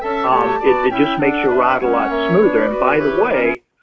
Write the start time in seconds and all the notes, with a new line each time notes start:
0.00 C#4 A4 E5 A5
0.29 A3 G4 C#5
0.59 B3 F#4 D5
0.88 C#4 E4 E5 G5
1.18 D4 A4 F#5
1.50 B4 E5
1.80 G#3 C#4 C#5 F#5
2.08 A#3 E5
2.37 B3 D4 D5
2.67 F#4 B4
2.97 E3 G4 C#5
3.27 C#4 A#4 D5
3.41 G#4 E5